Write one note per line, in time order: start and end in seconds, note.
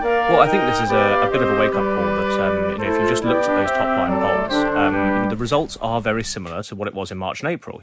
0.00 0.43 A#3
0.00 0.88 A#4
0.00 0.43 D5
0.00 0.45 F5
0.44 0.87 D#4
0.44 0.87 D#5
0.44 1.09 G5
0.87 1.29 B3
0.87 2.79 G4
0.87 1.30 D5
1.09 1.29 F5
1.29 1.72 C4
1.29 1.71 C5
1.29 1.72 D#5
1.71 2.79 G3
1.71 2.77 B4
1.71 2.78 D5
2.77 3.23 A3
2.77 2.99 E4
2.77 3.20 A4
2.77 3.21 C5
2.99 3.19 F4
3.19 3.64 B3
3.19 3.40 E4
3.19 3.65 D5
3.25 4.09 G4
3.45 3.65 D4
3.64 4.06 C4
3.64 4.29 C4
3.64 4.07 E5
4.07 4.49 F#3
4.07 4.48 A4
4.07 4.47 D5
4.31 4.50 A3
4.47 4.92 D3
4.47 5.35 D4
4.47 4.70 G4
4.47 4.90 C5
4.73 4.91 F#4
4.90 5.35 G3
4.90 5.34 G4
4.90 5.33 B4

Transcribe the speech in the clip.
Well, I think this is a, a bit of a wake up call that um, you know if you just looked at those top line polls, um, you know the results are very similar to what it was in March and April.